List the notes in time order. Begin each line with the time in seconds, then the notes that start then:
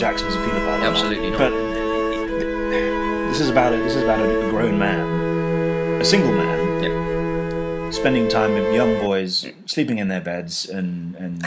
0.00 G#3 E4 B4 E5
1.12 A3 A4 C#5
2.27 G#3 B4
3.41 A3 A4 C#5
4.53 E3 G#4 B4
7.91 A3 A4 C5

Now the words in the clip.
Jackson is a paedophile. Absolutely not. But th- th- this is about a this is about a, a grown man, a single man, Yeah. Spending time with young boys, sleeping in their beds and and.